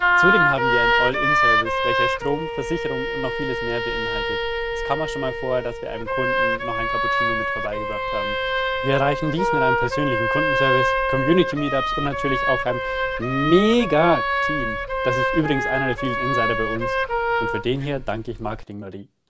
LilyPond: \new Staff \with { instrumentName = "oboe" } { \time 4/4 \tempo 4 = 109 f'4 ais'4 d''4 c''4 | ais'1~ | ais'2. c''4 | cis''2 c''2~ |
c''4 ais'4 c''2~ | c''4 dis''4 cis''4 c''4 | dis''4 cis''2 c''4 | gis'4 cis''4. c''8 ais'4 | }